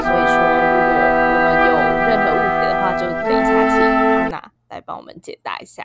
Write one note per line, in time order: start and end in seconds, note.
0.00 3.21 E3
0.00 3.23 B3
0.00 3.24 G4
0.00 4.29 E5
3.21 4.29 A3
3.21 4.31 A4
3.27 4.31 C4